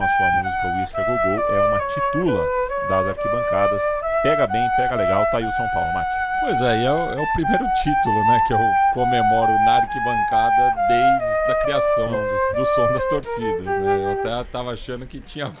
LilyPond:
\new Staff \with { instrumentName = "flute" } { \time 4/4 \tempo 4 = 134 g''4 fis''4 e''4 d''4 | cis''4 b'4 cis''4 d''4~ | d''4 e''4 fis''4 e''4 | fis''1 |
a''8 g''8 fis''8 g''8 a''4 g''4 | fis''4 g''4 gis''4 g''4 | f''4 dis''4 d''4 c''4 | d''4 c''8 ais'8 a'8 g'4. | }